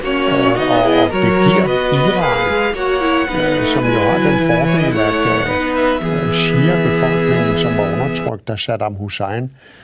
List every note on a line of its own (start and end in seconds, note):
0.00 0.55 A#3
0.00 0.54 C#4
0.00 0.82 F#4
0.00 0.56 C#5
0.54 1.11 B3
0.54 0.82 D#4
0.54 1.11 D#5
0.82 1.09 E4
0.82 1.09 G#4
1.09 1.66 F#3
1.09 2.19 F#4
1.09 1.63 A#4
1.09 1.67 C#5
1.63 2.18 B3
1.63 2.72 B4
1.63 2.21 D#5
2.18 2.46 A#3
2.18 2.73 G#4
2.18 2.75 F5
2.48 2.73 G#3
2.73 3.27 A#3
2.73 3.00 F#4
2.73 3.27 C#5
2.73 3.81 F#5
3.00 3.27 E4
3.27 3.55 B3
3.27 3.83 D#4
3.27 4.64 B4
3.56 3.84 A3
3.81 4.10 G#3
3.81 5.44 E4
3.81 4.90 G#5
4.10 4.37 F#3
4.38 4.92 E3
4.66 4.78 C#5
4.78 4.91 D#5
4.91 5.46 A3
4.91 5.46 C#5
4.91 5.72 F#5
5.44 6.00 B3
5.44 5.99 D#4
5.44 6.00 B4
5.75 8.29 E5
5.99 8.29 E3
5.99 8.29 B3
5.99 8.29 G#4